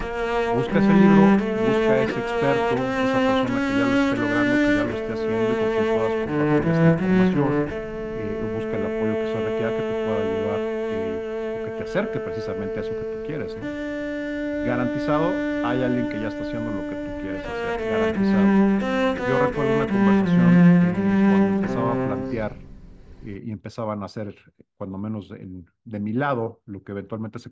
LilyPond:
\new Staff \with { instrumentName = "cello" } { \time 4/4 \tempo 4 = 86 ais4 g4 a4 ais4 | c'4 cis'4 d'4 a4~ | a4 d8 e8 fis8 d8 a4~ | a1~ |
a2.~ a8 d'8~ | d'1~ | d'4 ais8 a8 g4 c'8 b8 | a8 g8 f4 g4 c4 | }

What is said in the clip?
Busca ese libro, busca ese experto, esa persona que ya lo esté logrando, que ya lo esté haciendo y con quien puedas compartir esta información, eh, busca el apoyo que se requiera que te pueda llevar eh, o que te acerque precisamente a eso que tú quieres, ¿no? Garantizado, hay alguien que ya está haciendo lo que tú quieres hacer, garantizado. Yo recuerdo una conversación eh, cuando empezaba a plantear eh, y empezaban a hacer, cuando menos en- de mi lado, lo que eventualmente se